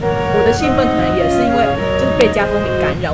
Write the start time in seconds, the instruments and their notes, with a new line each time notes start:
0.00 bassoon A#3, viola A#4, clarinet C#5, flute F#5
0.57 bassoon C4, viola D#4, clarinet D#5
1.17 bassoon C#4, viola F4, flute F5
1.47 viola G#4, clarinet C#5
1.76 bassoon F#3, viola A#4, flute D#5
2.09 viola D#4
2.35 bassoon G#3, viola G#4, clarinet C5
2.64 viola F#4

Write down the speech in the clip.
我的兴奋可能也是因为就是被家风你感染。